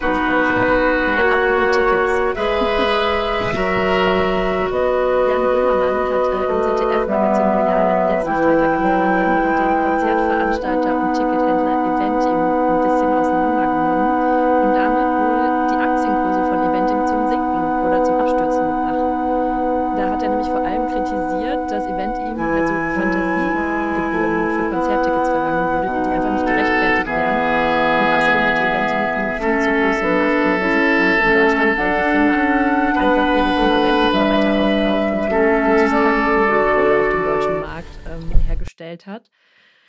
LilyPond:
<<
  \new Staff \with { instrumentName = "flute" } { \time 4/4 \tempo 4 = 51 b'4 cis''4 e''2 | dis''2 e''4 g''4~ | g''4 fis''2.~ | fis''1~ |
fis''2. gis''4~ | gis''4 fis''2 e''4~ | e''2. fis''4~ | fis''4 e''4. d''4. | }
  \new Staff \with { instrumentName = "oboe" } { \time 4/4 fis'2 b'4 ais'4 | b'1~ | b'1~ | b'1~ |
b'1~ | b'2~ b'8 a'8 gis'4~ | gis'4 a'2. | b'2 a'2 | }
  \new Staff \with { instrumentName = "clarinet" } { \time 4/4 dis'4 fis'4 gis'4 fis'4~ | fis'2 b4 e'4~ | e'4 dis'2.~ | dis'1~ |
dis'2. e'4~ | e'2 dis'4 b4~ | b4 cis'8 d'8 e'8 cis'8 d'4~ | d'2 cis'4 fis'4 | }
  \new Staff \with { instrumentName = "bassoon" } { \time 4/4 b4 ais4 gis4 fis4 | b4. a8 g8 fis8 e8 fis8 | gis8 a8 b2.~ | b1~ |
b2. e8 fis8 | gis8 a8 b4 b,4 e4~ | e4 a8 b8 cis'8 a8 d'8 cis'8 | b8 a8 g4 a4 d4 | }
>>